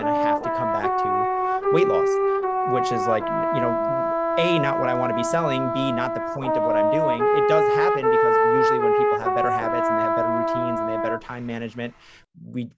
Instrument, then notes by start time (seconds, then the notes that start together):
trombone
0.00 D4
0.43 E4
0.82 F#4
1.62 G4
2.42 F#4
3.19 E4
6.44 D#4
7.19 G#4
8.02 A4
8.79 G#4
9.24 F#4
9.62 E4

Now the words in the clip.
And I have to come back to weight loss which is like you know a not what i want to be selling b not the point of what i'm doing. It does happen because usually when people have better habits and they have better routines and they have better time management we